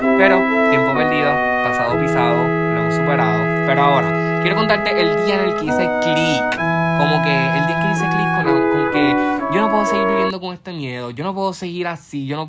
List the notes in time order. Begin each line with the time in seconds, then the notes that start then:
0.00 C4 E4 G4 E5
0.47 A4
0.93 B3 F#4 B4 D#5
1.88 E3 G#4 E5
4.71 G#3
5.65 B3 D#4 F#5
6.56 E3 E4 G#5
7.98 F#4
8.43 E4 G#4 B4
8.91 D4 F#4
9.38 C#4 E4 C#5
9.86 A#4